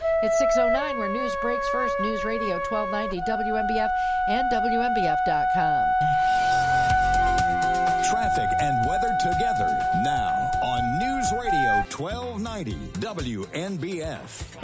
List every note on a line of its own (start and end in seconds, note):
0.00 0.77 E5
0.77 3.14 C#5
3.15 11.43 F#5
11.43 11.83 G5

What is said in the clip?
It's 609 where news breaks first. News Radio 1290 WNBF and WNBF.com. Traffic and weather together now on News Radio 1290 WNBF.